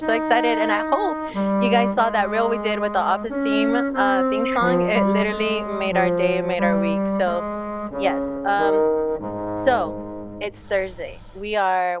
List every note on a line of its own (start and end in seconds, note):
0.00 1.32 D#4
1.33 1.95 G3
1.95 3.27 G#3
3.28 3.93 C#4
3.93 4.59 C4
4.60 4.92 F3
4.92 5.25 G3
5.27 5.91 G#3
5.91 6.57 F3
6.57 7.23 G3
7.25 7.89 G#3
7.89 8.55 C#3
8.57 9.19 D#3
9.19 10.51 G#2